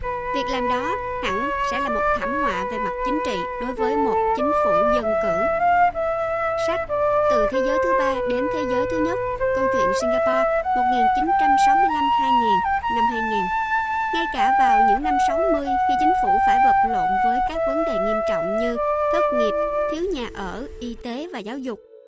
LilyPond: \new Staff \with { instrumentName = "flute" } { \time 4/4 \tempo 4 = 96 b'2 cis''4 d''8 cis''8 | b'2 a'4 d''4 | e''4 f''8 e''4. d''4 | c''4 b'2 c''4 |
e''4 fis''4 g''4 ais''4~ | ais''16 g''16 ais''8 a''2 g''4 | fis''8 e''8 fis''4 g''4 fis''4 | e''2 d''2 | }